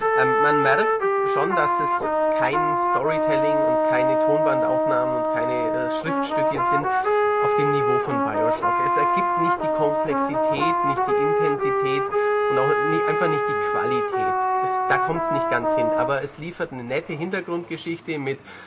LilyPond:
\new Staff \with { instrumentName = "trombone" } { \time 4/4 \tempo 4 = 119 a'2 g'4 f'4 | dis'4 f'4 dis'2~ | dis'1 | cis'8 dis'8 f'8 fis'8 gis'2 |
cis'8 dis'8 f'2 dis'4 | cis'8 dis'8 f'8. fis'16 gis'4 g'4 | gis'1 | fis'2 e'4 dis'4 | }